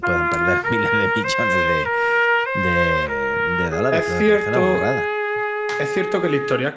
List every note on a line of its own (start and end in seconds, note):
0.03 0.63 F4
0.63 1.23 A#4
1.23 1.85 C5
1.85 2.45 A#4
2.45 3.07 C5
3.08 3.70 A#4
3.71 6.64 G#4